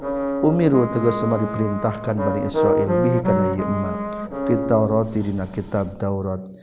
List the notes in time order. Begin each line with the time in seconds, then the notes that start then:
0.00 C#3
0.71 G#3
2.16 C#3
2.52 D#3
2.86 F3
3.23 F#3
3.56 G#3
4.29 C#3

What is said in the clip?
umiru tegas sama diperintahkan Bani Israil bihi kana ieu emak fit Taurati dina kitab Taurat.